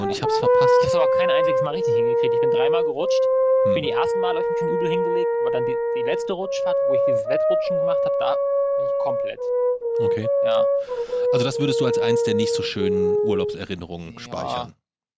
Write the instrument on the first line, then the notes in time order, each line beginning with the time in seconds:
horn
0.00 G4
0.22 A4
0.41 B4
0.84 C5
1.70 A#4
2.97 C5
3.82 A#4
6.40 C#5
7.25 D#5
7.64 C#5
9.37 B4
9.81 A#4
10.20 C#5
10.87 B4
10.96 A#4
11.08 B4
11.50 A#4
12.75 G#4